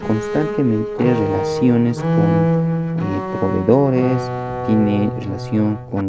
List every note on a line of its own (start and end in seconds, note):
0.00 1.00 G#3
1.02 2.00 D#3
2.00 3.00 E3
3.00 3.99 F#3
3.99 5.99 B2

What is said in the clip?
constantemente relaciones con eh, proveedores, tiene relación con